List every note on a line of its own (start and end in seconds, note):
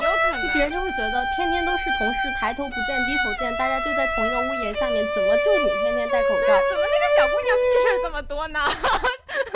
0.00 0.33 E5
0.33 0.66 F#5
0.70 2.71 G5
2.71 3.38 F#5
3.38 4.73 E5
4.74 6.09 D5
6.09 6.75 C#5
6.75 7.42 D5
7.42 8.10 B4